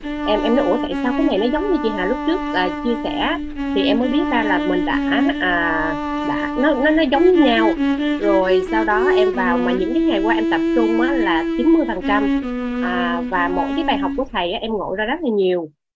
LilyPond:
\new Staff \with { instrumentName = "viola" } { \time 4/4 \tempo 4 = 135 d'2 cis'4 d'4~ | d'1 | cis'4 d'2 cis'4 | d'1 |
e'8 d'8 e'8 cis'8 d'8 e'8 fis'8 e'8 | fis'4 b4 e'2~ | e'2. cis'4 | b2 cis'2 | }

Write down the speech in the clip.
em em nói ủa tại sao cái này nó giống như chị Hà lúc trước à, chia sẻ? Thì em mới biết ra là mình đã à, đã nó nó nó giống với nhau rồi sau đó em vào mà những cái ngày qua em tập trung á, là 90 phần trăm. À, và mỗi cái bài học của thầy á, em ngộ ra rất là nhiều.